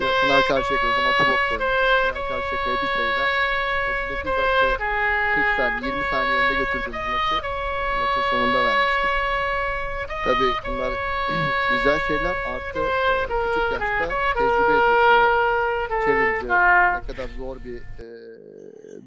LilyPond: \new Staff \with { instrumentName = "oboe" } { \time 4/4 \tempo 4 = 113 c''4 cis''2 c''4 | cis''1 | c''4 gis'2 cis''4~ | cis''4 dis''4 cis''2~ |
cis''2. dis''4 | cis''1 | c''4 ais'4 gis'8 cis''8 ais'4~ | ais'2 a'4 f'4 | }